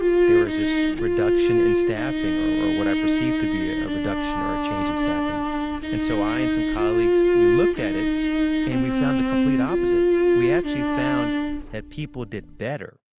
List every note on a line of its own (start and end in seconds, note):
0.00 0.46 F4
0.46 0.95 D#4
0.98 1.94 F4
1.94 3.87 D#4
3.87 5.81 D4
5.82 6.77 D#4
6.77 7.74 F4
7.76 8.71 D#4
8.71 9.67 C4
9.68 10.64 F4
10.64 11.60 D4